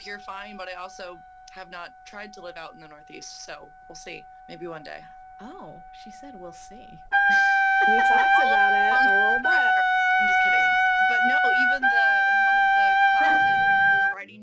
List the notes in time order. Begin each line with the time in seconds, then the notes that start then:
0.00 F#5
7.11 G5
9.43 F#5
11.81 G5